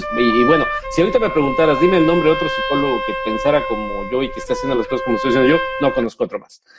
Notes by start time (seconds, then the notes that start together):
0.00 D5
0.82 C5
4.47 B4
4.88 C5